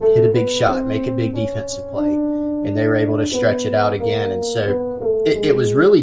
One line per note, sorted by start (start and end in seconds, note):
0.01 0.34 A3
0.34 0.67 B3
0.68 1.34 C4
1.34 1.96 C#4
1.96 3.29 D4
3.32 3.99 B3
3.99 4.66 A#3
4.66 5.00 B3
5.00 5.34 A3
5.34 5.98 G#3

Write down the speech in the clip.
hit a big shot, make a big defensive play, and they were able to stretch it out again. And so it, it was really